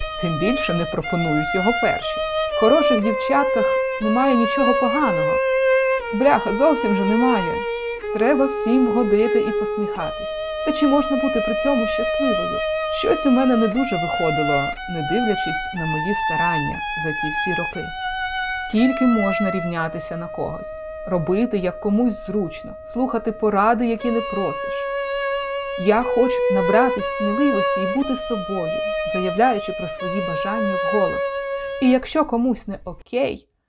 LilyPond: \new Staff \with { instrumentName = "violin" } { \time 4/4 \tempo 4 = 60 dis''4 f''4 dis''8 d''8 c''4 | cis''4 c''4 ais'2 | gis'2 dis''2~ | dis''4.~ dis''16 f''4 fis''4 a''16~ |
a''8. gis''4 fis''4 e''4 dis''16~ | dis''1 | cis''2 b'4 cis''4 | dis''2 cis''2 | }